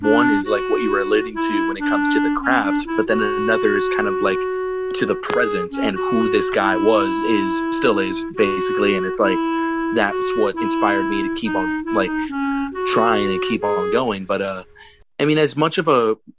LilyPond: \new Staff \with { instrumentName = "clarinet" } { \time 4/4 \tempo 4 = 137 d'4 fis'2 e'4 | d'4. cis'8 d'8 e'8 fis'4~ | fis'1 | gis'4 cis'8 fis'4. e'4~ |
e'2. fis'4~ | fis'4 e'2 fis'4 | e'2 dis'4 e'8 dis'8 | cis'4 fis'2 gis'4 | }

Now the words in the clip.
one is like what you were alluding to when it comes to the craft, but then another is kind of like to the present and who this guy was is still is basically. And it's like that's what inspired me to keep on like trying and keep on going. But uh I mean, as much of a